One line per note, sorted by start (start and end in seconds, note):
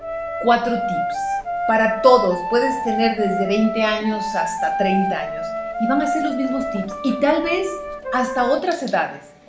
0.00 0.57 E5
0.59 1.14 F5
1.14 1.42 G5
1.44 1.71 F5
1.71 2.28 E5
2.29 2.85 A5
2.85 3.14 G5
3.16 3.44 F5
3.44 4.01 E5
4.02 4.58 A5
4.58 5.15 G5
5.16 5.72 E5
5.72 6.29 F5
6.29 6.86 E5
6.87 8.01 D5
8.03 8.59 C5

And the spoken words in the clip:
cuatro tips para todos. Puedes tener desde 20 años hasta 30 años y van a ser los mismos tips y tal vez hasta otras edades,